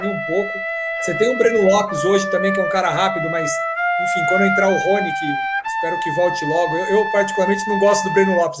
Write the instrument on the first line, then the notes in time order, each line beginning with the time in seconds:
trumpet
0.00 E5
1.87 D5
2.83 E5
3.75 F5
4.67 G5
5.64 A5